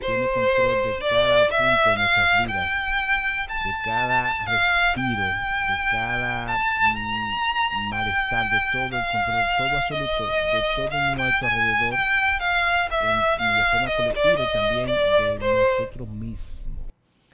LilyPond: \new Staff \with { instrumentName = "violin" } { \time 4/4 \tempo 4 = 121 c''2 d''4 e''4 | f''4 g''2 a''4~ | a''4 f''4 g''2~ | g''4 a''4 ais''2 |
g''2 f''2 | dis''2 f''8 g''8 gis''4 | g''4 f''4 e''4 f''4 | dis''8 d''8 dis''4 d''4 c''4 | }